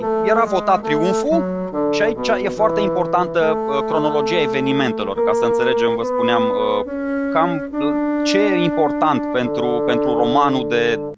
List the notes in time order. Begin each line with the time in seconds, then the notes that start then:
0.00 A3
0.44 G#3
0.81 A3
1.30 F#3
1.71 D3
2.13 B2
2.56 E3
3.39 A3
5.15 A#3
5.99 B3
6.85 C#4
7.71 D4
9.40 D3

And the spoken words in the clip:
era votat triumful și aici e foarte importantă uh, cronologia evenimentelor, ca să înțelegem, vă spuneam, uh, cam ce e important pentru, pentru romanul de,